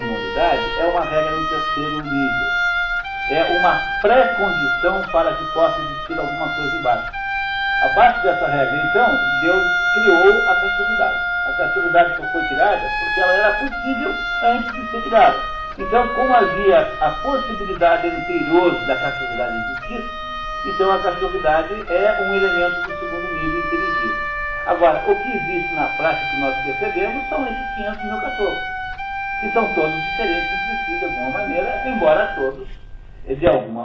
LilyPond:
\new Staff \with { instrumentName = "oboe" } { \time 4/4 \tempo 4 = 59 ais'4 dis''4 f''4 g''4 | f''4 dis''4 f''4 g''4 | f''1 | fis''8 gis''4 f''4 dis''4 cis''8~ |
cis''8 dis''4 f''2 dis''8~ | dis''4. f''4 d''4.~ | d''8 g''2. fis''8~ | fis''8 g''2.~ g''8 | }